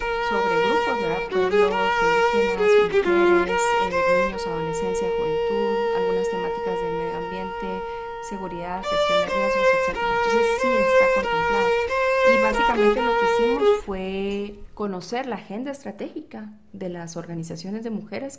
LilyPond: \new Staff \with { instrumentName = "violin" } { \time 4/4 \tempo 4 = 139 ais'2. fis'8 gis'8 | ais'2 gis'8. g'16 f'4 | ais'4 c''4 ais'2~ | ais'1~ |
ais'1~ | ais'8 d''4 c''4. ais'4~ | ais'8 c''4. ais'4. c''8~ | c''4 ais'8 gis'8 ais'4. gis'8 | }